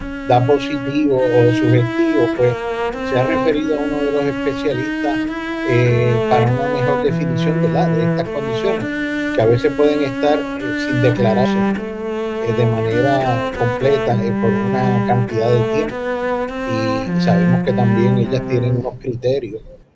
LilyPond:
\new Staff \with { instrumentName = "cello" } { \time 4/4 \tempo 4 = 102 cis'2 dis'4 e'4 | ais4 c'4 cis'2 | dis'4 e'4 a4 b4 | e2 a4 d'4 |
cis'2 d'4 g4 | a2 d'8 c'8 b8 a8 | g2 a4 b4 | c'4 f4 g4 c4 | }